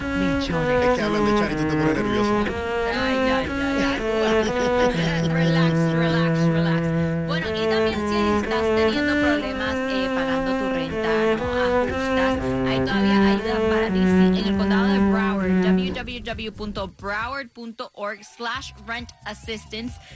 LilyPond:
\new Staff \with { instrumentName = "cello" } { \time 4/4 \tempo 4 = 121 cis'4 b4 gis4 dis4 | gis4 ais4 c'4 cis'4 | a4 b4 e2~ | e2. a4 |
gis4 a4 d'4 c'4~ | c'2 a4 b4 | c'4 c4 g4 a4 | fis4 g2 fis4 | }